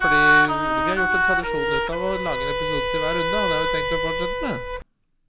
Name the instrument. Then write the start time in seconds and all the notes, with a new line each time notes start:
oboe
0.00 F#4
0.47 D#4
0.95 F#4
1.42 A#4
1.91 B4